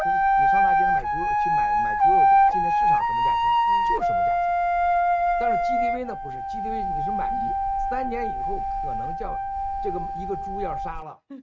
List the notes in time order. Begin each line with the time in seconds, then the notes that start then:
0.00 G5
1.02 G#5
2.00 G5
2.50 G#5
2.99 A#5
3.99 F5
5.97 G5